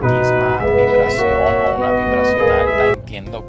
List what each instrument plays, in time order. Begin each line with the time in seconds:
0.00 tuba B2, trombone D#4, horn F#4, trumpet B4
0.59 tuba G#3, trombone B3, horn B4, trumpet E5
1.17 tuba A#3, trombone F#4, horn C#5
1.76 tuba B3, horn B4, trumpet D#5
2.38 tuba A#3, trombone G#4
2.66 tuba G#3, trumpet E5